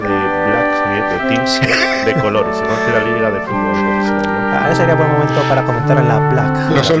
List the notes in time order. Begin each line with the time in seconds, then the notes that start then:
0.00 B3 D4 G4 D5
1.17 C4 E5
2.31 F#3 A3 A4 D5
3.46 G3 D4 G4 C5
4.06 A#4
4.63 C3 D#4 A4
5.77 D3 D4 F#4
6.36 C4